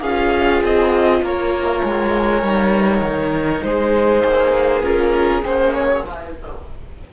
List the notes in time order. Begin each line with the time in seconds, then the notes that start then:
0.00 C#4 F4 G#4 F5
0.63 C4 D#5
1.21 A#3 A#4 C#5
1.83 G#3
2.42 G3 D#4
3.01 D#3
3.62 G#3 G#4 C5
4.24 A#3
4.83 C#4 F4 A#4
5.42 A#3 C#4 C5
5.74 C#5